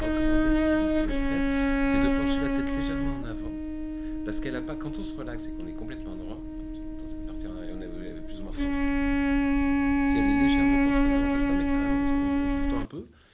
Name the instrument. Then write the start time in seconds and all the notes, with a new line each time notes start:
viola
0.00 D#4
1.08 C#4
3.21 D#4
8.57 C#4